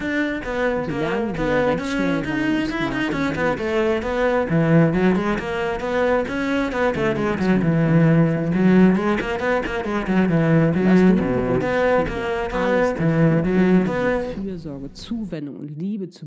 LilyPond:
\new Staff \with { instrumentName = "cello" } { \time 4/4 \tempo 4 = 134 d'4 b4 ais4 b4 | cis'4 dis'4 e'8 dis'8 cis'8 b8 | a4 b4 e4 fis8 gis8 | ais4 b4 cis'4 b8 a8 |
gis8 fis8 e2 fis4 | gis8 ais8 b8 ais8 gis8 fis8 e4 | fis4 b,4 b4 ais4 | b4 e4 fis4 b4 | }